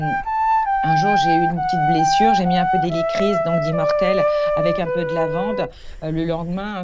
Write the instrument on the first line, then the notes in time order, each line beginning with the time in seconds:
flute
0.00 G5
0.24 A5
0.65 G5
1.55 F#5
1.97 G5
2.42 F#5
2.88 E5
3.72 D5
4.84 B4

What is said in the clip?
Euh, un jour, j'ai eu une petite blessure, j'ai mis un peu d'hélicryse, donc d'immortel, avec un peu de lavande. Euh, le lendemain,